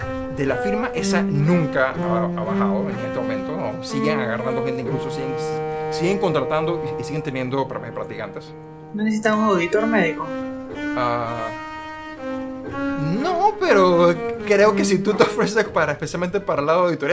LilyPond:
\new Staff \with { instrumentName = "double bass" } { \time 4/4 \tempo 4 = 123 c'4 b4 g4 c'4 | f4 g4 c'2 | a4 ais4 dis2~ | dis1~ |
dis2. dis'4 | d'4 c'4 d'4 dis'4~ | dis'4 c'4 cis'4 gis4 | cis'8 c'8 ais8 gis8 g4 gis4 | }